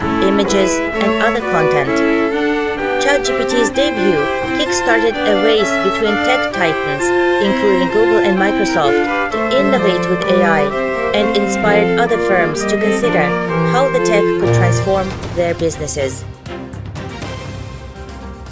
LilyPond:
<<
  \new Staff \with { instrumentName = "trumpet" } { \time 4/4 \tempo 4 = 129 a'4 e''2 d''4 | e''4 fis''4 g''4 e''8 a''8 | g''2 a''4 g''8 f''8 | e''4 f''4 g''4 a''4 |
ais''4 a''4 g''4 f''4 | e''4 d''2 e''4 | f''2 d''4 dis''4 | d''4 c''2 d''4 | }
  \new Staff \with { instrumentName = "violin" } { \time 4/4 e'4 b'4 cis''4 b'4 | a'2 g'2 | c''2. d''4 | e''4 d''4 c''2~ |
c''2~ c''8 ais'8 a'8 b'8 | c''2 b'4 c''4~ | c''4 a'4 f'4 g'8 a'8 | ais'2 a'4 ais'4 | }
  \new Staff \with { instrumentName = "viola" } { \time 4/4 cis'4 e'4 a'4 fis'4 | e'4 d'2 c'8 d'8 | e'8 f'8 g'8 e'8 f'8 e'8 d'4 | a'2 g'4 f'4 |
c'4 f'4 e'4 f'8 g'8 | a'2 g'2 | c'2 ais4. c'8 | d'8 ais8 g'4 f'2 | }
  \new Staff \with { instrumentName = "double bass" } { \time 4/4 a4 gis4 a4 b4 | cis'4 d'4 b4 c'4~ | c'8 d'8 e'8 c'8 f'4 b4 | cis'4 d'4 e'4 f'4 |
e'4 f'4 c'4 d'4 | a8 g8 f4 g4 c'8 ais8 | a8 g8 f4 ais8 gis8 g4 | f4 e4 f4 ais,4 | }
>>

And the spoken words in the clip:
images, and other content. ChatGPT's debut kickstarted a race between tech titans, including Google and Microsoft, to innovate with AI and inspired other firms to consider how the tech could transform their businesses.